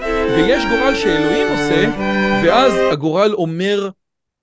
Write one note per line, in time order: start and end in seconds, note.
0.00 0.49 C4
0.00 1.01 E4
0.00 0.51 A4
0.00 0.24 E5
0.28 0.50 F#5
0.50 1.00 C#4
0.50 0.74 A#4
0.50 0.99 G5
0.74 1.96 A4
1.01 1.48 D4
1.01 2.46 D4
1.01 1.99 F#5
1.48 1.95 D3
1.95 2.43 G3
1.95 2.45 B4
1.95 2.46 G5
2.46 2.94 C4
2.46 2.94 G4
2.46 2.94 C5
2.46 2.94 D#5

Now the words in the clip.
ויש גורל שאלוהים עושה, ואז הגורל אומר